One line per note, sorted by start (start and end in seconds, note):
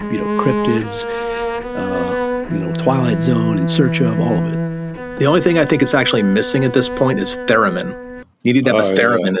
0.00 0.81 G#3
0.82 1.62 A#3
1.62 2.44 B3
2.48 4.95 E3
4.96 8.23 B3